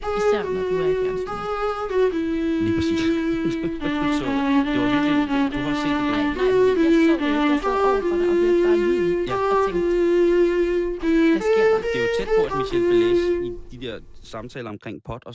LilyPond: \new Staff \with { instrumentName = "viola" } { \time 4/4 \tempo 4 = 142 gis'4 fis'2 gis'4~ | gis'8 fis'8 e'2.~ | e'4 d'4 cis'4 d'4~ | d'8 cis'8 d'2 fis'4 |
e'4 d'4 g'4 f'4~ | f'2 g'4 f'4~ | f'2 e'4 a'4 | ais'4 a'8 g'8 f'2 | }